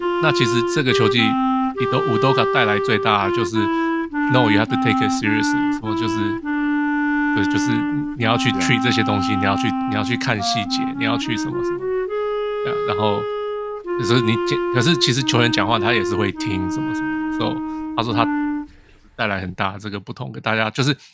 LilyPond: \new Staff \with { instrumentName = "clarinet" } { \time 4/4 \tempo 4 = 103 f'4. g'8 c'4 g'4~ | g'4. f'8 e'4 d'4 | c'4 d'4 e'4 d'4~ | d'2 c'2~ |
c'4.~ c'16 ais8 c'8 cis'8 dis'8 f'16~ | f'16 fis'8 gis'2. f'16~ | f'2 dis'4 f'4 | dis'2. d'4 | }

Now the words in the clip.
那其实这个球季，伊都乌多卡带来最大就是，No，you have to take it seriously。什么就是，对，就是你你要去 treat 这些东西，你要去你要去看细节，你要去什么什么的呀。然后，可是你可是其实球员讲话他也是会听什么什么的。所以他说他就是带来很大这个不同给大家，就是